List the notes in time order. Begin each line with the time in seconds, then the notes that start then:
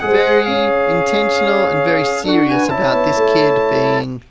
0.00 G#3 G#4 C5 F#5
0.45 C#4 C#5 F5
2.24 D4 F#4 A4 F#5
2.49 B4 G#5
2.68 C#4 E4 C#5 A5
2.92 B3
3.15 A3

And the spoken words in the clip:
very intentional and very serious about this kid being